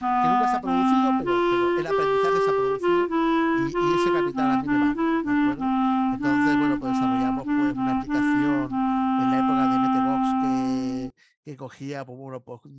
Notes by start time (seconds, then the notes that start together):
0.01 B3
0.63 C4
1.23 F4
1.87 G4
2.80 F4
3.08 E4
3.71 F4
4.32 C4
4.63 D4
4.94 E4
5.23 D4
5.57 C4
6.18 D4
6.80 C4
7.43 D4
7.72 C4
8.06 D4
8.67 C4